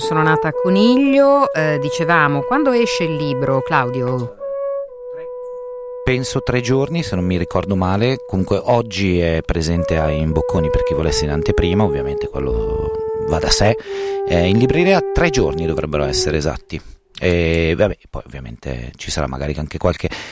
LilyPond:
\new Staff \with { instrumentName = "horn" } { \time 4/4 \tempo 4 = 117 a'4 b'4 cis''4 b'4~ | b'1~ | b'8 cis''4 b'2~ b'8~ | b'1~ |
b'2. cis''4 | b'4. a'8 gis'2 | a'2. g'4~ | g'2. fis'4 | }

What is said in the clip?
sono nata coniglio. Eh, dicevamo, quando esce il libro, Claudio? Penso tre giorni, se non mi ricordo male. Comunque oggi è presente in Bocconi per chi volesse in anteprima, ovviamente quello va da sé. Eh, in libreria tre giorni dovrebbero essere esatti. E vabbè, poi ovviamente ci sarà magari anche qualche